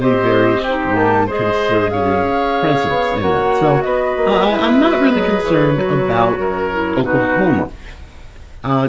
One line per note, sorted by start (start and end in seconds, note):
0.00 0.95 C4
0.00 0.64 G4
0.00 0.62 C5
0.00 0.65 D#5
0.62 1.27 D#4
0.62 1.26 G4
0.62 0.95 C5
0.95 1.27 A#3
0.95 1.27 A5
1.26 1.91 G#3
1.26 3.19 G#4
1.26 1.90 C5
1.26 1.90 D#5
1.90 2.86 C#4
1.90 3.83 C#5
1.90 3.18 F5
2.88 3.20 B3
3.20 3.84 A#3
3.20 4.48 F#4
3.20 3.81 F#5
3.81 4.16 B3
3.81 6.39 B4
3.81 4.45 D#5
4.16 4.47 A#3
4.48 5.13 G#3
4.48 4.78 E4
4.48 5.10 E5
4.78 5.10 F#4
5.10 5.42 F#3
5.10 5.74 G#4
5.10 5.42 D#5
5.42 5.74 E3
5.42 7.03 C#5
5.75 6.37 F#3
5.75 6.70 F#4
6.37 7.01 F#2
6.37 7.03 A#4
6.71 7.02 E4
7.02 7.66 B2
7.02 7.66 D#4
7.02 7.68 F#4
7.02 7.68 B4